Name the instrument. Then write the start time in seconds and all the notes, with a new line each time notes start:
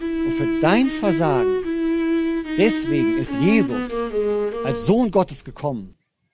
viola
0.00 E4
0.83 D#4
1.03 E4
1.22 F#4
1.64 E4
2.44 D#4
2.83 E4
3.28 C#4
3.69 B3
3.90 A#3
4.11 G#3
4.52 A#3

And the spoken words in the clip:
und für dein Versagen, deswegen ist Jesus als Sohn Gottes gekommen,